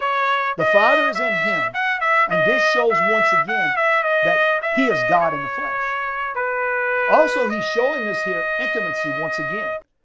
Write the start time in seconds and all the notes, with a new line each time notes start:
0.00 C#5
0.58 D#5
1.14 E5
1.73 F#5
2.00 E5
2.29 D#5
2.89 E5
3.47 F#5
3.76 E5
4.03 D#5
4.62 E5
4.90 D#5
5.20 C#5
6.35 B4
7.49 D#5